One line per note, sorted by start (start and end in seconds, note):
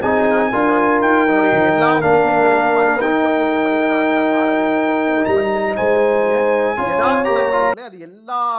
0.00 0.52 C4
0.00 0.52 D#4
0.00 0.50 G#4
0.00 1.01 G#5
0.50 1.01 D4
0.50 1.27 F4
0.50 5.75 A#4
1.01 1.51 D#4
1.01 2.01 G5
1.27 2.01 D#4
1.52 2.02 D#3
2.01 2.99 A#3
2.01 3.01 D4
2.01 3.01 F5
2.99 5.24 D#4
2.99 6.77 D#4
2.99 5.24 G5
5.24 5.77 G3
5.24 5.74 A#5
5.76 6.77 G#3
5.76 6.76 C5
5.76 7.24 G#5
6.77 7.02 C#4
6.77 7.24 F4
6.77 7.74 C#5
7.02 7.27 C4
7.24 7.74 A#3
7.24 7.49 G4
7.24 7.74 A#5
7.52 7.74 F4